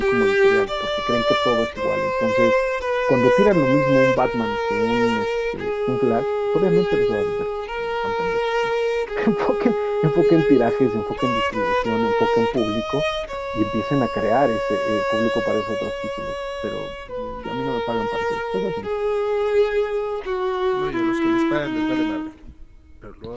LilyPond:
\new Staff \with { instrumentName = "violin" } { \time 4/4 \tempo 4 = 86 g'4 d''4. c''4. | b'4 c''4 ais'2 | gis'2. ais'4~ | ais'4 gis'2. |
cis''8 b'8 ais'4 dis''4 cis''4~ | cis''1~ | cis''8 b'8 ais'2 gis'4~ | gis'4 fis'4 e'4 dis'4 | }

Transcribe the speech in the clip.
como editorial, porque creen que todo es igual. Entonces, cuando tiran lo mismo un Batman que un, este, que un Flash, pues obviamente no se va a vender, no sean pendejos. ¿no? enfoquen, enfoquen tirajes, enfoquen distribución, enfoquen público y empiecen a crear ese eh, público para esos otros títulos. Pero pues, a mí no me pagan para hacer esas cosas, entonces. No, y a los que les pagan les vale madre. Pero luego